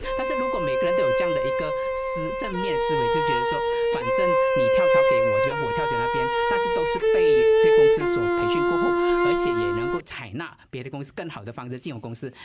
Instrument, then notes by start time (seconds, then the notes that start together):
violin
0.03 C5
2.53 A#4
4.01 C5
5.50 A#4
7.00 A4
8.00 F4